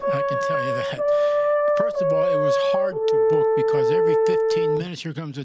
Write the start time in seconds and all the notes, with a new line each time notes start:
0.00 C#5
0.97 D5
1.94 C#5
2.92 A4